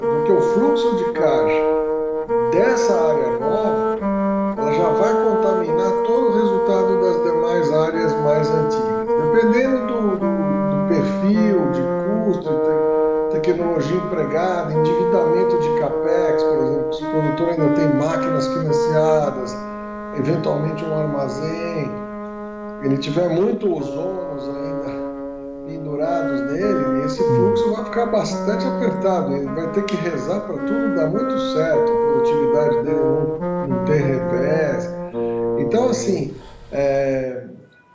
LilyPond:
\new Staff \with { instrumentName = "bassoon" } { \time 4/4 \tempo 4 = 53 ais4 dis4 ais4 a8 g8 | a4 ais2 a4 | ais8 gis8 g4 f4 dis4 | gis4 ais4 dis4 dis'8 d'8 |
c'8 ais8 gis2.~ | gis4 cis2 cis'8 c'8 | ais8 gis8 fis4 gis4 cis'8 c'8 | ais4 dis8 f16 fis16 f4 ais,4 | }